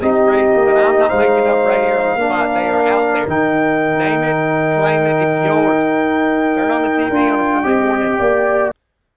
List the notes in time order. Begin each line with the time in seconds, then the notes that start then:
0.00 C4 D#4 G4 D#5
0.54 A#3
1.08 G#3 C5 F5
2.15 A#3 D4 A#4
3.27 D#3 D#4 G5
5.44 D#4
7.09 D4 F4
7.62 C4 G4 D#5
8.18 A#3 D5